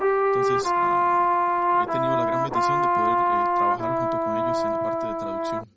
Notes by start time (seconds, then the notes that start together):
0.00 G4
0.64 F4
1.87 E4
2.53 F4
3.78 E4